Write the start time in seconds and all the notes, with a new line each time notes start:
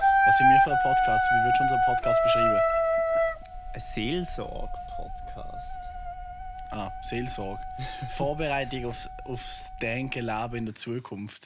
0.00 G5
0.68 F#5
2.02 E5
3.35 F#5